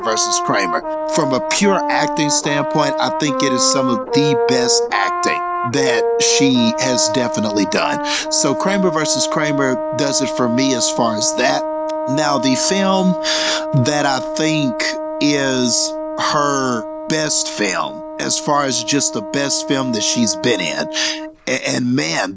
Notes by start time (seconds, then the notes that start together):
0.00 F4
0.81 D#4
1.60 D4
2.47 D#4
3.24 C4
4.08 A#3
4.91 F4
5.72 A#3
6.53 D#4
7.78 D4
8.20 D#4